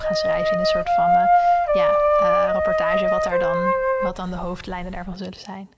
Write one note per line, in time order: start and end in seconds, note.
0.00 0.83 D#5
0.84 1.67 F5
1.67 2.46 D5
2.46 3.29 D#5
3.30 4.14 C5